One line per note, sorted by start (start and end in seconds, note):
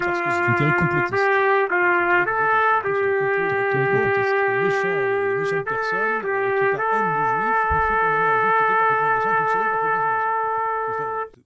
0.00 1.12 F4
1.12 1.68 G4
1.70 2.25 F4
2.25 2.82 A4
2.84 5.66 G4
5.66 6.22 A4
6.23 6.77 G4
6.77 11.30 A4